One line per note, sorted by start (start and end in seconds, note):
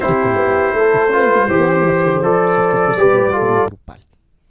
0.00 0.35 C4
0.00 1.10 E4
0.00 0.76 G4
0.00 2.22 C5
0.35 0.72 B3
0.73 1.47 A3
0.73 1.13 A4
1.12 1.49 F4
1.12 1.47 B4
1.47 2.21 E3
1.47 2.23 G4
1.47 2.95 C5
2.21 2.95 F3
2.21 2.97 A4
2.21 3.68 D5
2.96 3.68 G3
2.96 3.31 G4
2.96 3.34 B4
3.31 3.68 F4
3.31 3.68 A4